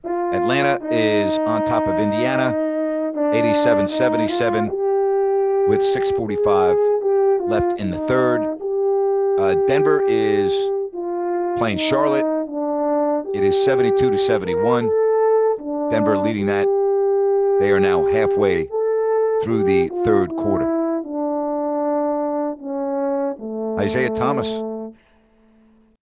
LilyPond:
\new Staff \with { instrumentName = "horn" } { \time 4/4 \tempo 4 = 77 f'4 dis'2. | d'4 dis'8 f'8 g'2 | gis'4 g'8 f'8 dis'4 g'4~ | g'2 f'4 dis'4 |
d'4 g'4. ais'8 a'4 | d'4 g'2. | a'4 g'8 f'8 e'4 d'4~ | d'4 cis'4 a2 | }